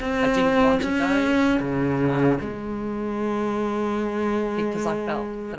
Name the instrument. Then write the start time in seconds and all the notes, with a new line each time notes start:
cello
0.00 C4
0.82 C#4
1.60 C#3
2.40 G#3